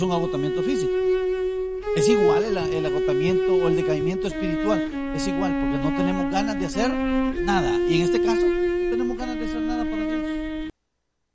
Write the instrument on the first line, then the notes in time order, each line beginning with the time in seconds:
viola
0.00 F#4
1.82 G#4
2.45 F#4
4.29 D#4
4.90 C#4
6.73 C4
7.34 F4
9.20 D#4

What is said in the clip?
un agotamiento físico. Es igual el, el, agotamiento o el decaimiento espiritual. Es igual porque no tenemos ganas de hacer nada. Y en este caso, no tenemos ganas de hacer nada para Dios.